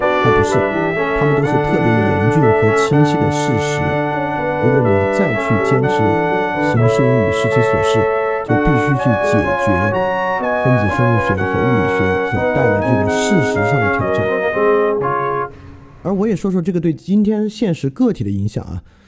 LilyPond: <<
  \new Staff \with { instrumentName = "trumpet" } { \time 4/4 \tempo 4 = 124 d''4 e''2 fis''4~ | fis''4 e''4 fis''2~ | fis''2 e''2 | fis''2 e''2~ |
e''4. fis''4 gis''4.~ | gis''8 ais''4 gis''2 fis''8~ | fis''2~ fis''8 gis''8 fis''4 | f''4 dis''2 cis''4 | }
  \new Staff \with { instrumentName = "horn" } { \time 4/4 fis'4 b'8 g'8 a'2~ | a'1~ | a'4 b'2 a'4~ | a'4. b'8 cis''2~ |
cis''4. a'4 d''4 cis''8~ | cis''4. dis''4 cis''8 b'8 ais'8~ | ais'4. b'4 gis'4.~ | gis'4 ais'4 gis'2 | }
  \new Staff \with { instrumentName = "trombone" } { \time 4/4 d'2 cis'4 d'4~ | d'4. cis'8 d'2~ | d'2. cis'4 | d'2 e'4. a'8~ |
a'4. fis'2 f'8~ | f'8 fis'2 f'4 cis'8~ | cis'4. dis'2~ dis'8~ | dis'8 cis'4 c'16 ais16 c'4 f'4 | }
  \new Staff \with { instrumentName = "tuba" } { \time 4/4 b8 a8 g8 e8 a4 d8 e8 | fis8 d8 a4 d2 | d'8 cis'8 b8 a8 g4 a8 g8 | fis8 e8 fis8 d8 a2~ |
a4. d'4 cis'8 gis8 cis'8~ | cis'8 fis4 b4 cis'4 fis8~ | fis4. b8 ais8 c'4. | cis'4 fis4 gis4 cis4 | }
>>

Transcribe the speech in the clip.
还不是，他们都是特别严峻和清晰的事实。如果你要再去坚持形式因与视其所示，就必须去解决分子生物学和物理学所带来这个事实上的挑战。而我也说说这个对今天现实个体的影响啊，